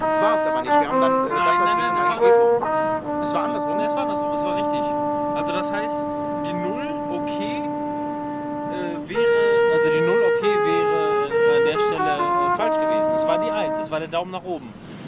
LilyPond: \new Staff \with { instrumentName = "trombone" } { \time 4/4 \tempo 4 = 138 dis'4. d'8 c'4 f'4~ | f'4 ais4 dis'4 d'4~ | d'1~ | d'1~ |
d'1~ | d'4 ais'2. | gis'2 ais'4 gis'8 fis'8 | f'4 dis'2. | }